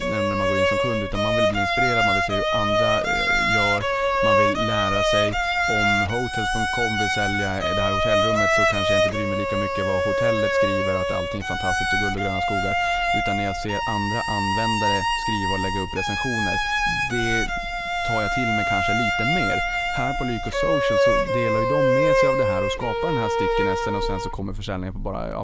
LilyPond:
\new Staff \with { instrumentName = "violin" } { \time 4/4 \tempo 4 = 79 cis''4. dis''8 f''4 dis''4 | f''4 cis''4 dis''4 f''4 | fis''2 dis''4 e''8 dis''8 | cis''2. fis''4 |
f''2 ais''2~ | ais''4 gis''4. fis''8 f''4~ | f''2. cis''4 | c''2 ais'2 | }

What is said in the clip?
när, när man går in som kund utan man vill bli inspirerad, man vill se hur andra eh, gör, man vill lära sig. Om Hotels.com vill sälja det här hotellrummet så kanske jag inte bryr mig lika mycket vad hotellet skriver, att allting är fantastiskt och guld och gröna skogar. Utan när jag ser andra användare skriva och lägga upp recensioner, det tar jag till mig kanske lite mer. Här på Lyko Social så delar ju de med sig av det här och skapar den här stickinessen och sen så kommer försäljningen på bara, ja,